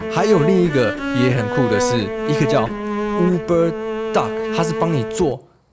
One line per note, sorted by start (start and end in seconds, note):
0.00 0.64 A3
0.69 0.98 D4
0.98 1.31 C#4
1.34 1.99 B3
1.99 2.66 A3
2.68 3.32 G#3
3.32 5.32 A3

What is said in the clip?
还有另一个也很酷的是，一个叫 Uber Duck，它是帮你做。